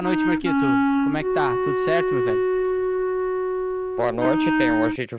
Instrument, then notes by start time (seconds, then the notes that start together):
clarinet
0.00 D#4
0.42 C#4
1.17 F#4
4.17 D#4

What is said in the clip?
noite, Marquito. Como é que tá? Tudo certo, meu velho? Boa noite, tem um agente